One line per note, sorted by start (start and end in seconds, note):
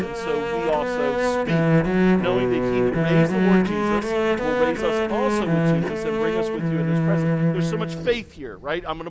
0.00 0.73 A#3
0.73 1.46 B3
1.48 1.85 E3
1.85 2.19 F#3
2.19 2.92 B2
2.94 3.29 E3
3.29 3.66 F#3
3.66 4.02 G#3
4.02 4.38 A3
4.38 4.75 B3
4.77 5.10 A3
5.10 5.46 G#3
5.46 5.82 E3
5.88 6.59 A3
6.59 8.05 E3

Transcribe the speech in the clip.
and so we also speak. Knowing that he who raised the Lord Jesus will raise us also with Jesus and bring us with you into his presence. There's so much faith here, right? I'm going to